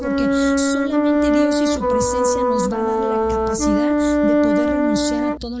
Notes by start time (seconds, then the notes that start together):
0.00 C#4
0.90 D4
1.80 B3
2.70 A3
3.57 D4